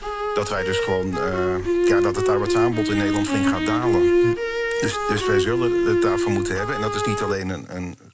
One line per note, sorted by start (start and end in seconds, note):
0.01 0.56 G#4
0.57 1.11 A#4
1.12 1.32 G#4
1.32 1.60 F#4
1.65 2.14 F4
2.14 2.42 F#4
2.45 2.72 F4
2.72 3.26 D#4
3.26 3.54 C#4
3.54 3.81 D#4
3.82 4.37 F4
4.37 4.91 A#4
4.91 5.18 G#4
5.20 5.44 F#4
5.44 6.53 F4
6.57 7.36 G#4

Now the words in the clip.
dat wij dus gewoon ja, dat het arbeidsaanbod in Nederland flink gaat dalen. Dus, dus wij zullen het daarvan moeten hebben. En dat is niet alleen een, een,